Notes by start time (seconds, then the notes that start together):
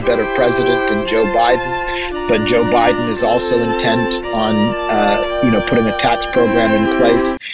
0.00 E4 G4 C5 G5
1.05 F4 A5
2.10 D4 D5 A#5
3.17 C4 A4 A5
4.23 A#3 D5 A#5
4.72 A5
5.29 G5
6.32 C4 E4 C5
6.84 G4